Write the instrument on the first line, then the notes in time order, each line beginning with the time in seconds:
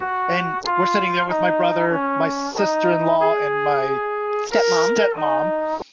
trombone
0.00 F#4
0.65 F4
1.29 D#4
1.90 C#4
2.57 D#4
3.20 G#4
4.51 A#4
5.16 D#4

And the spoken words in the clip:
And we're sitting there with my brother, my sister-in-law, and my Stepmom. stepmom,